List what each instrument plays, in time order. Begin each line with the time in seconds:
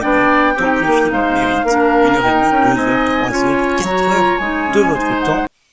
0.00 bassoon B3, clarinet D4, oboe D5, flute G5
0.54 bassoon C4, oboe G4
0.60 clarinet D#4
0.86 bassoon A#3
1.11 bassoon G#3, oboe C5, flute F5
1.63 bassoon A#3, clarinet D4, oboe A#4
2.21 clarinet D#4, bassoon D#4, flute G5
2.51 bassoon C#4
2.74 bassoon C4, oboe D#5, flute G#5
3.28 bassoon C#4, clarinet F4, oboe C#5
3.82 bassoon F#3, clarinet F#4, flute A#5
4.12 clarinet F4
4.37 bassoon G#3, clarinet D#4, flute G#5
4.67 clarinet C#4
4.93 clarinet D#4, oboe C5
5.19 flute F#5